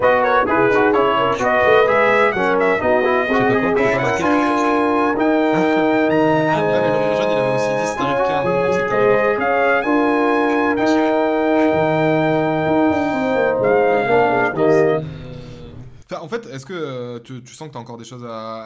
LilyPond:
<<
  \new Staff \with { instrumentName = "trumpet" } { \time 4/4 \tempo 4 = 128 dis''8 cis''8 b'4 cis''4 dis''4 | e''4 fis''8 e''8 dis''2 | e''8 fis''8 gis''2 g''4~ | g''4 ais''4 gis''2~ |
gis''2. dis''4 | f''4 gis''2 g''4~ | g''1~ | g''4 f''2 dis''4 | }
  \new Staff \with { instrumentName = "horn" } { \time 4/4 b'8 ais'8 gis'4. ais'8 b'4~ | b'4 ais'4 fis'4 gis'4~ | gis'8 ais'8 b'8 ais'2~ ais'8~ | ais'2 c''2~ |
c''4 cis''2 c''4 | cis''4 ais'2.~ | ais'1 | c''2 ais'8 gis'8 g'4 | }
  \new Staff \with { instrumentName = "trombone" } { \time 4/4 fis'4 gis'8 fis'8 e'4 fis'4 | gis'4 cis'4 dis'8 e'8 fis'8 gis'8 | e'4 f'2 dis'4~ | dis'1~ |
dis'4 f'8 fis'8 gis'2~ | gis'4 f'2 dis'4~ | dis'1~ | dis'2 d'4 ais4 | }
  \new Staff \with { instrumentName = "tuba" } { \time 4/4 b4 e'8 dis'8 cis'4 b8 a8 | gis4 fis4 b4 c'4 | cis'4 d'2 dis'4~ | dis'4 dis4 gis2~ |
gis4 cis'4 f8 fis8 gis4 | cis'4 d'2 dis'4~ | dis'4 dis2 dis'8 d'8 | c'8 ais8 gis4 ais4 dis4 | }
>>